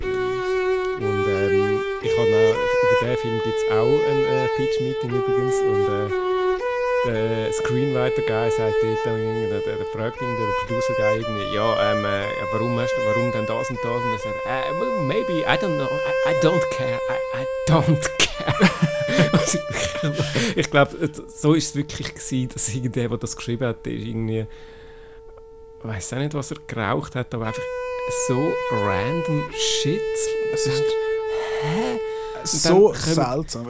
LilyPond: \new Staff \with { instrumentName = "violin" } { \time 4/4 \tempo 4 = 59 fis'4 g'4 a'8 b'8 a'4~ | a'4 g'4 fis'8 b'8 a'4~ | a'2 b'8 c''8 d''4 | c''4. b'8 c''2~ |
c''2 d''2 | a'1~ | a'2. b'4~ | b'4 a'2. | }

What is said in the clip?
please. Und ähm, ich habe auch, über diesen Film gibt es auch ein äh, Pitch-Meeting übrigens. Und äh, der Screenwriter-Guy sagt dort, der, fragt ihn, der, Producer-Guy irgendwie, ja, ähm, äh, warum, hast, du- warum denn das und das? Und er sagt, äh, maybe, I don't know, I, I don't care, I, I don't care. Ich glaube, so ist es wirklich gewesen, dass irgendjemand, der das geschrieben hat, ist irgendwie, ich weiß auch nicht, was er geraucht hat, aber einfach so random Shit. Es ist Hä? so dann kommen- seltsam.